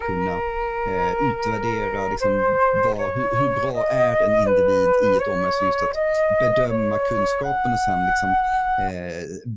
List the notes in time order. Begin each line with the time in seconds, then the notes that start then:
0.00 A#4
2.20 C5
2.97 C#5
3.72 D#5
4.46 B4
5.19 C#5
5.93 D#5
6.68 C#5
7.42 F#5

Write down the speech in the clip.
kunna eh, utvärdera liksom, vad, hur, hur, bra är en individ i ett område. Så just att bedöma kunskapen och sen liksom, eh,